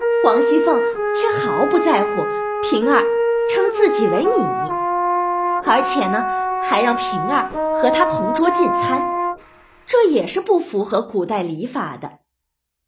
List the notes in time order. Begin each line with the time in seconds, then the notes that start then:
0.00 A#4
0.94 G#4
2.81 A#4
3.74 G#4
4.23 F#4
4.69 F4
5.63 F#4
7.53 D#4
8.43 F4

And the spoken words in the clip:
王熙凤却毫不在乎平儿称自己为你，而且呢，还让平儿和他同桌进餐，这也是不符合古代礼法的。